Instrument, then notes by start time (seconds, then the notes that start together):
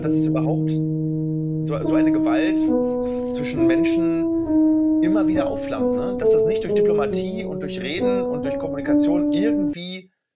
tuba
0.00 D#3
1.83 D#4
2.68 B3
3.57 E4
4.45 D#4
5.35 C#4
5.78 B3
6.21 A3
6.68 G#3
7.09 F#3
8.00 B3
8.43 C#4
8.85 D4